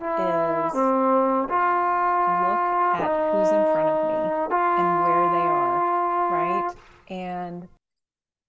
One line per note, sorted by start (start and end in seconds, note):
0.00 0.73 E4
0.73 1.48 C4
1.49 2.99 F4
3.01 4.50 D#4
4.50 6.75 F4